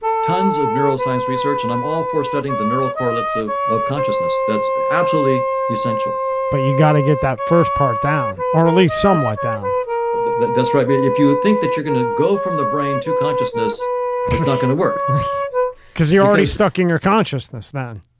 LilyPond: \new Staff \with { instrumentName = "saxophone" } { \time 4/4 \tempo 4 = 122 a'2 b'2~ | b'4 cis''4 dis''4 cis''4 | c''1~ | c''2. cis''4~ |
cis''4 b'8 ais'8 dis''4 cis''8 b'8 | ais'2 b'2 | ais'4 cis''4. b'4 ais'8 | b'2 cis''4. b'8 | }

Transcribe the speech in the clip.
tons of neuroscience research, and I'm all for studying the neural correlates of, of consciousness. That's absolutely essential. But you got to get that first part down, or at least somewhat down. That's right. If you think that you're going to go from the brain to consciousness, it's not going to work. Because you're already stuck in your consciousness then.